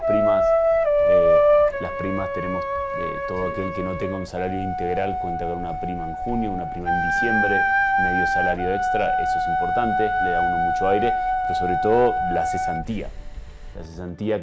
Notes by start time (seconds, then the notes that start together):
0.00 E5
0.85 D5
1.71 C#5
4.27 F#5
6.84 G5
8.56 F#5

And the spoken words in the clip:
primas. Eh, las primas tenemos todo aquel que no tenga un salario integral cuenta con una prima en junio, una prima en diciembre, medio salario extra, eso es importante, le da a uno mucho aire, pero sobre todo la cesantía. La cesantía